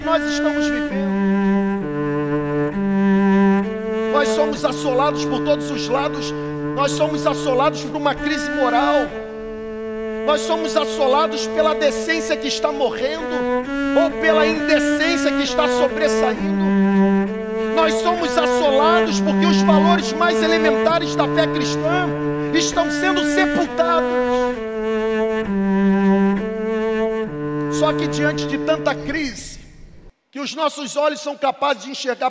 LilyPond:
\new Staff \with { instrumentName = "cello" } { \time 4/4 \tempo 4 = 66 d'4 g4 d4 g4 | a4 d2.~ | d4 d'4 a2~ | a2~ a8 b8 cis'8 a8 |
d'8 cis'8 b8 a8 g4 a4 | b8 a8 g4 a4 d4~ | d4 d'4 b4 a4 | g4 a4 d2 | }